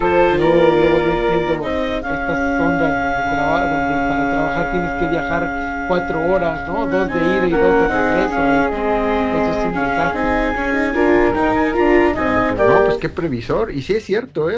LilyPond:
<<
  \new Staff \with { instrumentName = "clarinet" } { \time 4/4 \tempo 4 = 148 c''4 d''2. | dis''4 f''2.~ | f''1~ | f''1~ |
f''4 fis''8 gis''4 fis''4.~ | fis''8 f''4 dis''2~ dis''8 | f''4 gis''2. | g''8 gis''8 ais''4 gis''4 g''4 | }
  \new Staff \with { instrumentName = "flute" } { \time 4/4 a'4 ais'2. | gis'1~ | gis'1~ | gis'1~ |
gis'2~ gis'8 ais'4 gis'8~ | gis'1~ | gis'2. ais'4~ | ais'2 dis''4 d''4 | }
  \new Staff \with { instrumentName = "viola" } { \time 4/4 f'1 | dis'4 cis'2.~ | cis'1~ | cis'1~ |
cis'4. dis'4 cis'4 dis'8~ | dis'8 cis'4 c'2~ c'8 | cis'4 dis'4 cis'8 dis'8 f'4 | dis'4 f'4 dis'4 g'4 | }
  \new Staff \with { instrumentName = "bassoon" } { \time 4/4 f4 ais2. | c'4 cis'2. | cis1~ | cis1~ |
cis8 cis'4 c'4 ais4 c'8~ | c'8 cis'4 gis2~ gis8 | cis'4 c'4 cis'4 d'4 | dis'4 d'4 c'4 ais4 | }
>>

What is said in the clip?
Yo luego no entiendo estas ondas donde, donde para trabajar tienes que viajar cuatro horas, ¿no? Dos de ida y dos de regreso. Es, eso es un desastre. Sí, claro. claro, claro. No, pues qué previsor. Y sí es cierto, ¿eh?